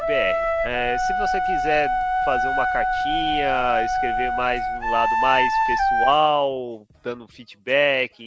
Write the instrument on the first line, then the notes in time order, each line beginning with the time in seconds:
flute
0.00 E5
0.72 F#5
4.80 A5
5.78 G5